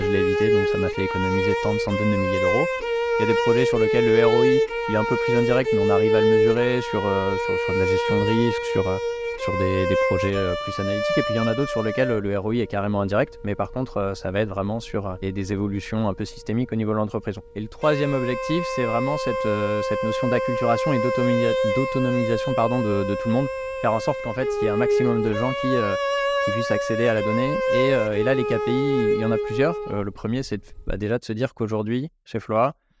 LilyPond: \new Staff \with { instrumentName = "violin" } { \time 4/4 \tempo 4 = 64 gis'4 ais'4 c''4 ais'4 | a'4 ais'4 a'4 ais'4~ | ais'2 c''4 d''4~ | d''4 ais'2.~ |
ais'2. c''4~ | c''1~ | c''2 gis'4 cis''4~ | cis''4 c''4 gis'2 | }